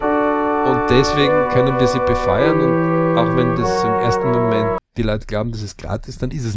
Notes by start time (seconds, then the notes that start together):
0.00 D4 F#4 A4 D5
1.20 B3 B4
2.38 E3 G4 C#5
3.60 F#3 F#4 A#4
4.21 E4